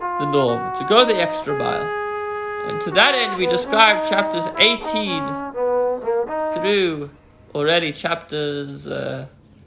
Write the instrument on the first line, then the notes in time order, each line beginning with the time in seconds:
trombone
0.00 F4
0.48 F#4
0.98 D#4
1.48 G#4
2.91 F#4
3.39 B3
3.64 C#4
3.87 D#4
4.54 E4
4.84 D#4
5.06 C#4
5.53 B3
6.02 A#3
6.27 D#4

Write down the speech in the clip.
the norm, to go the extra mile? And to that end, we describe chapters 18 through already chapters uh,